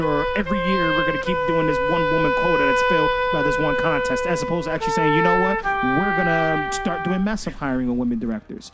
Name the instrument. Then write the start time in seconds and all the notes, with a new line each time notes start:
oboe
0.00 B4
0.45 C5
1.25 B4
4.80 A4
5.63 G4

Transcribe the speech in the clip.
Or every year we're going to keep doing this one woman quota that's filled by this one contest, as opposed to actually saying, you know what, we're going to start doing massive hiring of women directors.